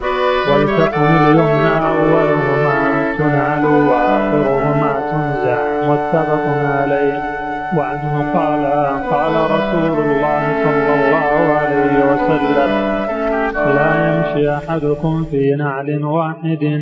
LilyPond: <<
  \new Staff \with { instrumentName = "flute" } { \time 4/4 \tempo 4 = 133 d''4. e''8 fis''4 e''4 | d''2 e''4 fis''4~ | fis''4 e''2 fis''4~ | fis''1~ |
fis''1~ | fis''4 e''2.~ | e''4 fis''2. | e''2 d''2 | }
  \new Staff \with { instrumentName = "oboe" } { \time 4/4 b'4. cis''8 d''4 cis''4 | a'1 | b'2 a'2~ | a'1~ |
a'1 | b'2 a'2~ | a'2. b'4~ | b'4 a'8 g'8 fis'2 | }
  \new Staff \with { instrumentName = "clarinet" } { \time 4/4 fis'4 g'4 a'4. g'8 | fis'2 e'4 d'4~ | d'2 cis'4 d'4~ | d'1~ |
d'1~ | d'2. cis'4~ | cis'4 d'2.~ | d'4 cis'4 a2 | }
  \new Staff \with { instrumentName = "bassoon" } { \time 4/4 b4 g4 d4 a4 | d2 cis'4 d'4 | b4 g4 a4 d4~ | d1~ |
d2 d'4. cis'8 | b8 a8 g4 a2~ | a4 d'4 cis'4 b8 a8 | g4 a4 d2 | }
>>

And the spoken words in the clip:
ولتكن اليمنى أولهما تنعل وآخرهما تنزع. متفق عليه. وعنه قال قال رسول الله صلى الله عليه وسلم لا يمشي أحدكم في نعل واحد